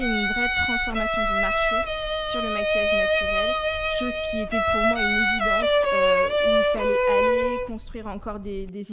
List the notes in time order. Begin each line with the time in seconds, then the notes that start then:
0.00 F#5
0.94 E5
1.85 D#5
4.51 E5
4.95 F#5
5.39 E5
5.61 D5
5.84 C#5
6.29 D5
6.77 B4